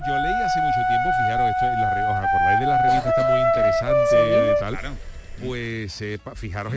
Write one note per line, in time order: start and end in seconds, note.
0.00 2.22 F#5
2.22 2.60 G5
2.60 3.01 F#5
3.03 3.84 E5
3.85 4.67 D5